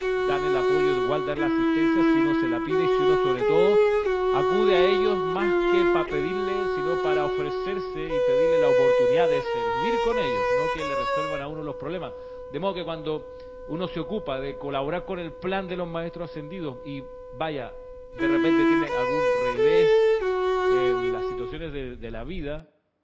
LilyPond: \new Staff \with { instrumentName = "violin" } { \time 4/4 \tempo 4 = 89 fis'2 e'2 | fis'4 gis'4 fis'2 | f'4 fis'2. | b'2 ais'4 b'4 |
cis''4 b'2.~ | b'1~ | b'2. e'4 | b'4 a'4 fis'2 | }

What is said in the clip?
dan el apoyo, igual dan la asistencia si uno se la pide y si uno sobre todo acude a ellos más que para pedirle, sino para ofrecerse y pedirle la oportunidad de servir con ellos, no que le resuelvan a uno los problemas. De modo que cuando uno se ocupa de colaborar con el plan de los maestros ascendidos y vaya, de repente tiene algún revés en las situaciones de, la vida.